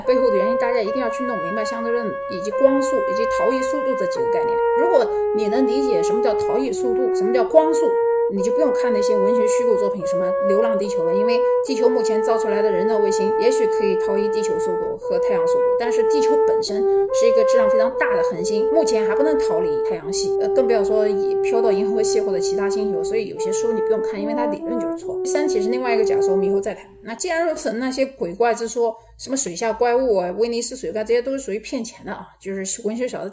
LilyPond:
\new Staff \with { instrumentName = "horn" } { \time 4/4 \tempo 4 = 72 c''4 cis''2 c''4~ | c''4 ais'4 gis'2 | fis'4 ais'4 b'2 | cis''4 b'4 a'2~ |
a'2 b'4 a'4 | g'8 c''4 b'8 a'2 | g'1 | a'4 d'8 e'8 fis'4 g'4 | }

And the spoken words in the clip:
背后的原因。大家一定要去弄明白相对论以及光速以及逃逸速度这几个概念。如果你能理解什么叫逃逸速度，什么叫光速。你就不用看那些文学虚构作品，什么《流浪地球》了，因为地球目前造出来的人造卫星也许可以逃逸地球速度和太阳速度，但是地球本身是一个质量非常大的恒星，目前还不能逃离太阳系，呃，更不要说以飘到银河系或者其他星球。所以有些书你不用看，因为它理论就是错。第三题是另外一个假说，我们以后再谈。那既然如此，那些鬼怪之说，什么水下怪物啊、威尼斯水怪，这些都是属于骗钱的啊，就是文学小说。